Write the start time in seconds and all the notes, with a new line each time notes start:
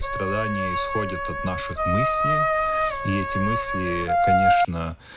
0.01 C#5
1.76 D#5
2.90 C#5
4.06 F5